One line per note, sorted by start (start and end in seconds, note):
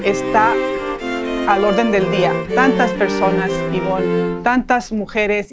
0.00 0.49 C3
0.00 0.75 D#4
0.00 1.00 G4
0.00 0.98 C5
0.49 0.74 C4
0.77 0.99 A#3
0.77 0.99 D4
0.99 1.48 A3
0.99 1.48 C4
0.99 1.96 F4
0.99 1.23 F5
1.24 1.48 D#5
1.48 2.47 A#3
1.48 1.96 A#3
1.48 1.97 D5
1.96 2.45 E3
1.96 2.46 G4
1.96 2.47 C5
2.46 2.96 F#3
2.46 2.93 A3
2.46 2.97 A4
2.46 2.74 D5
2.75 2.96 C5
2.93 3.22 G3
2.93 3.43 D4
2.93 3.95 G4
2.93 3.45 A#4
3.23 3.45 F3
3.45 3.95 E3
3.45 4.43 C4
3.45 3.71 C5
3.72 3.95 A#4
3.95 4.45 F3
3.95 4.44 F4
3.95 4.45 A4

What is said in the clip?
está al orden del día. Tantas personas, Ivonne, tantas mujeres,